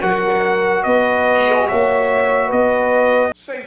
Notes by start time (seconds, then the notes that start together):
0.00 F#3 F#4 A#4 F#5
0.83 B3 B4 D#5
1.67 A#3 C#5 E5
2.46 B3 B4 D#5